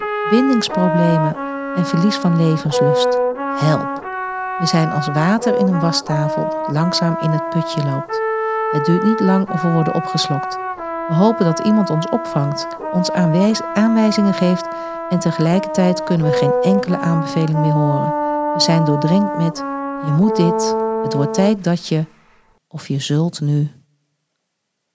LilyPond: \new Staff \with { instrumentName = "trombone" } { \time 4/4 \tempo 4 = 89 gis'4 dis'4 cis'2 | b4 cis'4 fis'2 | b8 cis'8 dis'4 e'2 | a'2 fis'2 |
e'2. dis'4 | e'2. dis'4 | b4 cis'4 d'2~ | d'4 cis'4 a2 | }